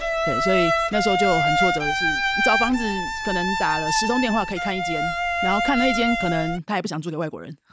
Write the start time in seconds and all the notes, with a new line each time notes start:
0.00 E5
0.92 F5
1.79 G5
2.73 A5
4.55 F5